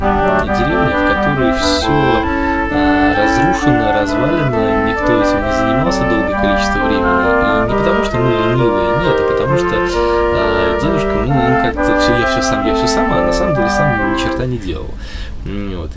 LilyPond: <<
  \new Staff \with { instrumentName = "flute" } { \time 4/4 \tempo 4 = 133 g'4 d''2 e''4 | g''4 a''4 fis''4 g''4 | fis''4 e''2 d''4 | e''4 d''2 c''4 |
d''4 dis''2 d''4 | c''2 d''2 | e''4 f''4 d''4 e''4~ | e''4 d''2 c''4 | }
  \new Staff \with { instrumentName = "oboe" } { \time 4/4 d'4 g'2. | c''4 a'2.~ | a'4 b'4 a'4. g'8~ | g'4 a'4 g'4. f'8~ |
f'4 ais'4 c''4 ais'4~ | ais'4 a'4 ais'2~ | ais'4 a'4 g'2 | a'2 g'2 | }
  \new Staff \with { instrumentName = "clarinet" } { \time 4/4 b8 a8 b8 c'8 d'8 b8 c'8 d'8 | e'2 d'4 e'4 | d'2 c'4 d'4 | c'2 ais4 c'4~ |
c'4 g'4 f'2 | g'4 f'2. | g'4 c'4 d'4 c'4~ | c'2 b4 e'4 | }
  \new Staff \with { instrumentName = "bassoon" } { \time 4/4 g8 fis8 g8 a8 b8 g8 c'8 b8 | a4 cis'4 d'4 cis'4 | d'4 gis4 a4 b4 | c'4 fis4 g4 a4 |
ais8 a8 g4 a4 ais4 | dis4 f4 ais4 a4 | g4 a4 b4 c'4 | a4 f4 g4 c4 | }
>>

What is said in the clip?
деревня, в которой все а, разрушено, развалено, никто этим не занимался долгое количество времени. И не потому, что мы ленивые, нет, а потому что а, дедушка, ну, он как-то все, я все сам, я все сам, а на самом деле сам ни черта не делал. Вот.